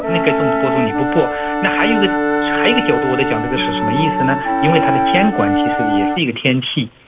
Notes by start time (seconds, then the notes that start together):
0.00 A3 C#4 A4 E5
0.87 D4 F#5
1.79 D3
3.54 F#3 A5
4.42 C#4 E4 G5
5.30 D4 F#5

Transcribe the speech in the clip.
真的该种播种你不播。那还有一个还有一个角度，我在讲这个是什么意思呢？因为它的监管其实也是一个天气，